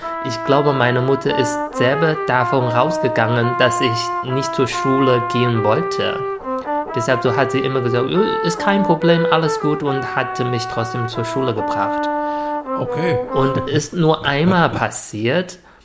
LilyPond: \new Staff \with { instrumentName = "trombone" } { \time 4/4 \tempo 4 = 140 e'2. d'4 | c'8 gis'8 g'8 f'8 dis'2 | f'2 e'4 f'4~ | f'4 g'2 c'8 d'8 |
e'8 f'8 g'2 a'4 | d'4 b'4 a'8 g'8 fis'4~ | fis'2 e'4 d'4~ | d'4. c'8 b4 c'4 | }